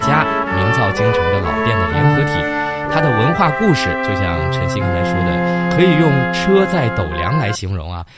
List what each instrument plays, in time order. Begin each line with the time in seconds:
0.00 double bass A3, trombone C#4, oboe E4, trumpet A4
0.26 double bass G#3
0.45 double bass F#3, oboe A4, trumpet D5
0.95 double bass G#3, trombone B3, oboe B4
1.43 double bass A3, trombone E4, oboe A4, trumpet C#5
1.90 double bass D3, trombone D4, trumpet F#5
2.39 double bass D4
2.88 double bass B3, oboe G4, trumpet D5
3.34 double bass C4, trombone C4, trumpet E5
4.33 double bass C3
4.78 double bass F3, oboe G#4, trumpet F5
7.09 trombone F4, trumpet C5